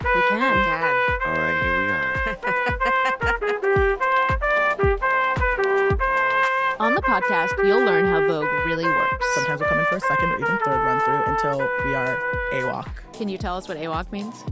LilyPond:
\new Staff \with { instrumentName = "trumpet" } { \time 4/4 \tempo 4 = 150 b'4 c''4 b'4 c''4~ | c''2 b'4 c''4 | ais'8 gis'8 g'4 c''4 d''4 | g'8 c''4 b'8 g'4 c''4~ |
c''4 d''8 c''8 b'4 g'4~ | g'4 b'4 c''4 b'4 | d''4 c''4 ais'8 a'4.~ | a'4 b'2. | }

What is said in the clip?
We can. We can. All right, here we are. On the podcast, you'll learn how Vogue really works. Sometimes we'll come in for a second or even third run through until we are AWOK. Can you tell us what AWOK means?